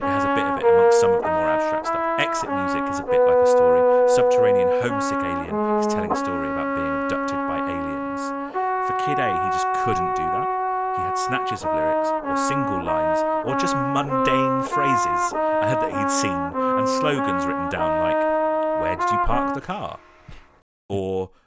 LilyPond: \new Staff \with { instrumentName = "trombone" } { \time 4/4 \tempo 4 = 98 cis'4 ais4 dis'4 e'4 | cis'4 b2. | cis'4 gis4 cis'2~ | cis'2 fis'2~ |
fis'2. dis'4 | cis'4 dis'4 cis'4 c'4 | f'4 dis'4 cis'4 c'4 | cis'4 dis'2 f'8 cis'8 | }